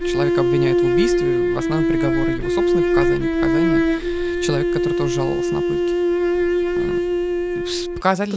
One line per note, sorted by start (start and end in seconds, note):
0.00 1.59 F4
1.59 2.39 E4
2.41 3.20 F4
3.20 4.00 E4
4.01 8.01 F4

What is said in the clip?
Человека обвиняют в убийстве, в основе приговора его собственные показания, показания человека, который тоже жаловался на пытки показатели...